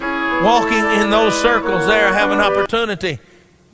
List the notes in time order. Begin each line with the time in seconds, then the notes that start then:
0.00 C#4 E4 G#4 C#5
0.28 B3
0.53 A3 A4
0.81 D5
1.08 G#3 B4
1.61 A#3 F#4 C#5
2.16 B3 D4 D5
2.43 G4 B4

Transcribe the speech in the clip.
Walking in those circles there, I have an opportunity